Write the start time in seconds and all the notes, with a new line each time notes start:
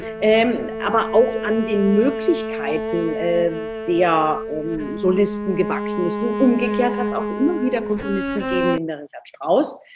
0.00 A3
4.78 G#3
8.01 C#4
8.40 C4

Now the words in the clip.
ähm, aber auch an den Möglichkeiten äh, der ähm, Solisten gewachsen ist. Und umgekehrt hat es auch immer wieder Komponisten gegeben, neben der Richard Strauss,